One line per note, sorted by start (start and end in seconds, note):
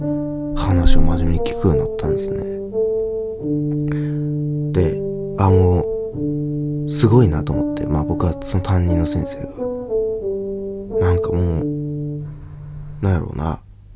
0.00 0.68 D4
0.68 1.36 C4
1.36 1.69 A#3
1.69 2.03 A3
2.03 2.71 G3
2.71 3.40 A3
3.41 4.77 D3
4.77 5.45 G3
5.45 6.13 A3
6.14 7.50 D3
7.51 8.17 D4
8.17 8.85 C#4
8.87 9.19 D4
9.19 9.53 C#4
9.58 9.88 B3
9.88 10.21 A3
10.21 10.89 G3
10.90 11.54 A3
11.54 12.23 D3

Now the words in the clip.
話を真面目に聞くようになったんですね。であもうすごいなと思ってまあ僕はその担任の先生がなんかもうなんやろうな